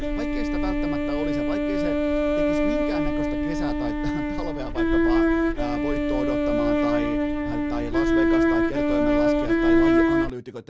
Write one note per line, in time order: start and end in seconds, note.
0.00 4.74 D4
4.75 5.54 E4
5.56 7.92 D4
7.92 8.71 E4
8.74 9.48 D4
9.48 10.27 E4